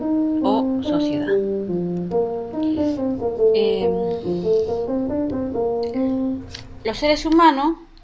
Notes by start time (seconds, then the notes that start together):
0.00 D#4
0.41 C4
0.84 D4
1.26 G3
1.68 F3
2.11 A#3
2.52 D#4
2.76 D4
2.96 C4
3.21 A#3
3.37 A3
3.80 A#3
4.24 F3
4.43 A3
4.67 A#3
4.87 C4
5.08 D4
5.31 C4
5.53 A#3
5.93 C4